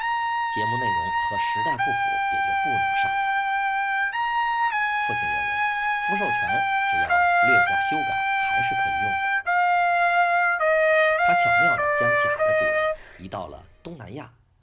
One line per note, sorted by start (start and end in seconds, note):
0.00 1.76 A#5
1.78 4.12 G5
4.12 4.71 A#5
4.71 6.48 G#5
6.48 7.06 G5
7.09 7.66 F5
7.66 9.42 G5
9.45 10.59 F5
10.59 11.18 D#5
11.18 11.77 F5
11.77 12.36 D5
12.37 12.96 D#5